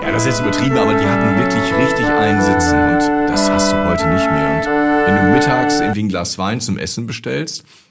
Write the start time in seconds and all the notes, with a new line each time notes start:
0.00 G#3 E4 B4 E5
0.38 D4
0.67 A3 C#4 A4
1.02 G3
1.33 F#3
1.68 E3
1.98 D3 D4 F#5
2.35 E3
2.64 D3
3.31 G3 B4 E5
3.96 A3 C#4 A4
4.61 D3 D4 F#5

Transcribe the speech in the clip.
Ja, das ist jetzt übertrieben, aber die hatten wirklich richtig einen Sitzen und das hast du heute nicht mehr. Und wenn du mittags irgendwie ein Glas Wein zum Essen bestellst,